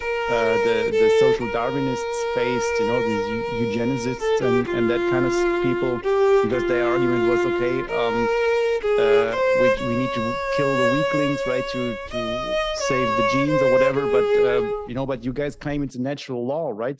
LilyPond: \new Staff \with { instrumentName = "violin" } { \time 4/4 \tempo 4 = 129 ais'2 a'4 ais'4~ | ais'1~ | ais'4 a'8 g'8 f'2~ | f'4 g'4 f'2~ |
f'4 ais'2 gis'4 | c''4 cis''2.~ | cis''2 dis''4. cis''8~ | cis''4 c''4 gis'2 | }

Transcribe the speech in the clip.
uh, the the social Darwinists faced. You know, these eu- eugenicists and and that kind of people because their argument was okay. Um, uh, we we need to kill the weaklings, right? To to save the genes or whatever. But um, you know, but you guys claim it's a natural law, right?